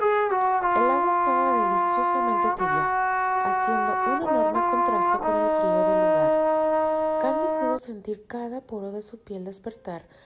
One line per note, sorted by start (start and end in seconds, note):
0.00 0.30 G#4
0.30 0.62 F#4
0.62 2.57 F4
2.58 4.22 F#4
4.25 4.54 D#4
4.54 5.19 F4
5.22 7.79 D#4